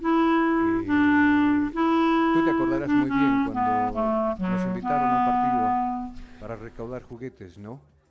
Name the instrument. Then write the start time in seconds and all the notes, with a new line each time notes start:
clarinet
0.00 E4
0.84 D4
1.73 E4
2.84 D4
3.05 C#4
3.51 B3
3.92 A3
4.37 F#3
4.81 B3